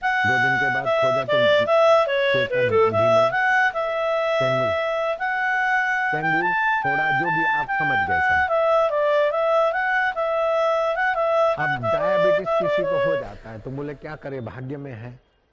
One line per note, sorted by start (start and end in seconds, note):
0.01 0.84 F#5
0.84 1.25 E5
1.27 1.66 D5
1.66 2.07 E5
2.07 2.48 C#5
2.50 2.70 B4
2.70 2.91 A4
2.91 3.31 E5
3.31 3.72 F#5
3.73 5.17 E5
5.18 6.21 F#5
6.21 6.41 G5
6.41 6.82 A5
6.82 7.24 G5
7.24 7.65 A5
7.67 8.07 G5
8.07 8.48 F#5
8.48 8.90 E5
8.90 9.31 D5
9.31 9.72 E5
9.72 10.13 F#5
10.14 10.95 E5
10.95 11.15 F#5
11.15 11.56 E5
11.57 11.77 F#5
11.82 11.98 E5
11.98 12.40 D5
12.44 12.62 E5
12.62 12.82 D5
12.82 13.23 C#5